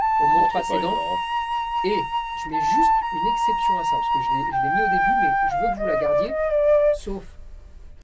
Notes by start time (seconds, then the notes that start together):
0.00 A5
0.50 A#5
2.51 A5
3.01 A#5
4.51 G5
5.50 F5
5.76 D#5
6.02 D5
6.27 D#5
6.50 D5